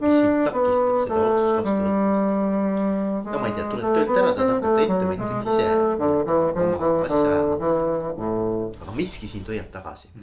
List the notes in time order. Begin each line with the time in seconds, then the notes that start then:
0.00 D4
0.52 B3
1.08 A3
1.63 G3
3.24 G#3
3.81 A3
4.06 B3
4.36 C4
4.61 A3
4.87 F#3
5.18 G#3
5.44 A3
5.98 D3
6.25 E3
6.54 F3
6.78 E3
7.08 D3
7.58 E3
8.16 A2